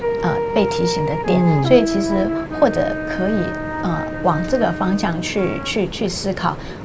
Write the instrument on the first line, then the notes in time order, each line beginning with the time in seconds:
flute
0.00 A#4
1.23 G#4
1.64 E4
2.48 D#4
5.34 C#4